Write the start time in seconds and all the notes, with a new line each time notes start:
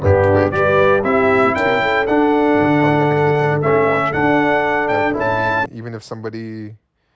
0.00 G2 B3 D4 G4
0.51 G3 G4 B4 D5
1.02 C4 E4 G4 E5
1.54 C#4 A#4 G5
1.82 A4
2.06 D4 F#5
2.61 D3
3.61 A3 C#4 E5
4.12 D4 F#5
4.87 G5
5.13 C#4 E4
5.19 A5